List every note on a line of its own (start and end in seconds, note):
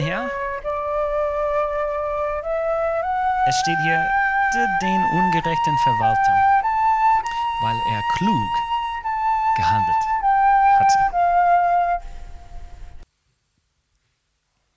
0.00 0.60 C#5
0.63 2.42 D5
2.42 3.02 E5
3.02 3.62 F#5
3.62 4.80 G5
4.80 5.40 A5
5.42 6.01 A#5
6.01 6.61 G5
6.62 7.22 A5
7.22 9.02 A#5
9.02 10.21 A5
10.21 11.11 G5
11.11 12.01 F5